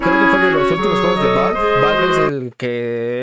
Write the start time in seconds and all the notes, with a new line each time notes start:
0.00 C#4 E4 G#4 C#5
0.37 F#4
0.56 C#5
0.76 F#3 G#4
1.14 A4 D#5
1.54 G#3 G#4 C5
1.93 F#4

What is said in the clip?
Creo que fue de los últimos juegos de Valve. Valve es el que.